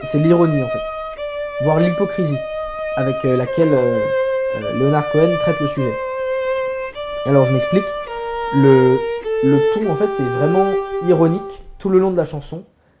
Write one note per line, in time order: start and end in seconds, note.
0.00 1.15 D#5
1.16 2.31 D5
2.31 3.46 D#5
3.46 4.61 C5
4.62 5.76 D5
5.76 6.92 C5
6.94 8.06 D5
8.06 9.22 A#4
9.24 9.81 A4
9.83 11.56 G4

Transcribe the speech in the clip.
C'est l'ironie, en fait. Voire l'hypocrisie avec euh, laquelle euh, euh, Leonard Cohen traite le sujet. Alors, je m'explique. Le, le ton, en fait, est vraiment ironique tout le long de la chanson.